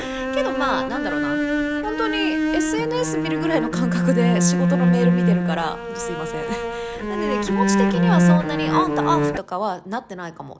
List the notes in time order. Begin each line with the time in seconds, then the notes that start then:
0.00 C4
0.91 D4
1.84 D#4
2.78 D#3
3.71 F3
5.58 A#3
7.00 G#3
7.49 G3
7.93 F3
8.42 D#3
8.87 D3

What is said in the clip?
けどまあなんだろうな。本当に SNS 見るぐらいの感覚で仕事のメール見てるから、すいません。なんでね、気持ち的にはそんなにオンとオフとかはなってないかも。